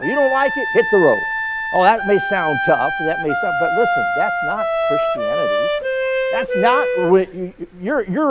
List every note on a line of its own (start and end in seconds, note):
0.00 1.94 A5
1.96 3.25 G5
3.27 4.55 F5
4.55 5.16 E5
5.16 5.81 D5
5.82 6.46 C5
6.48 7.12 B4